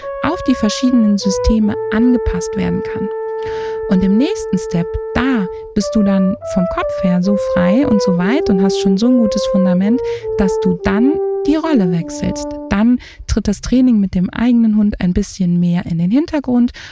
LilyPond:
\new Staff \with { instrumentName = "horn" } { \time 4/4 \tempo 4 = 150 cis''2. b'4 | a'1~ | a'1~ | a'2~ a'8 d''4. |
e''4 d''4 c''4. b'8~ | b'8 g'2 c''4.~ | c''8 ais'4 a'4. g'4~ | g'4 fis'4 d'2 | }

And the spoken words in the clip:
auf die verschiedenen Systeme angepasst werden kann. Und im nächsten Step, da bist du dann vom Kopf her so frei und so weit und hast schon so ein gutes Fundament, dass du dann die Rolle wechselst. Dann tritt das Training mit dem eigenen Hund ein bisschen mehr in den Hintergrund